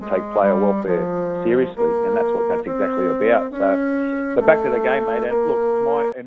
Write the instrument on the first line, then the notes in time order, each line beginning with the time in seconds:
bassoon
0.00 G#3
0.41 G3
0.85 F3
1.76 A#3
2.65 C4
3.51 C#4
4.39 A3
5.29 A#3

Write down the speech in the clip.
take player welfare seriously, and that's what that's exactly about. So, but back to the game, mate. And look, my in